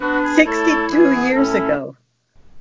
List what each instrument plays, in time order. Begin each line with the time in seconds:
0.00 bassoon B3, clarinet D4, oboe F#4, flute B4
0.23 oboe G#4
0.42 bassoon A3, clarinet E4, oboe A4, flute C#5
0.89 bassoon E3, oboe G#4, flute B4
1.12 clarinet B3
1.31 bassoon A2, clarinet C#4, oboe E4, flute A4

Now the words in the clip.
62 years ago.